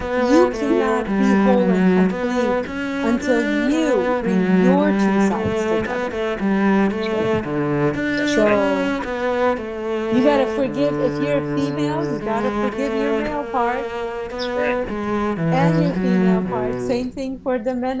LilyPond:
\new Staff \with { instrumentName = "cello" } { \time 4/4 \tempo 4 = 113 b4 a4 g4 fis4 | b4 cis'4 d'4 b4 | fis4 g4 a4 b8 a8 | g4 a4 d4 d'4 |
cis'4 b4 a2 | d2. gis4 | a4 ais2 b4 | gis4 e4 fis4 b,4 | }